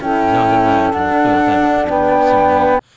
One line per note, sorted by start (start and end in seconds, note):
0.00 0.93 C#4
0.00 0.94 E4
0.00 1.88 A4
0.00 0.92 G5
0.92 1.87 D4
0.92 2.79 D4
0.92 1.86 F#5
1.88 2.79 B3
1.88 2.79 B4
1.88 2.79 G5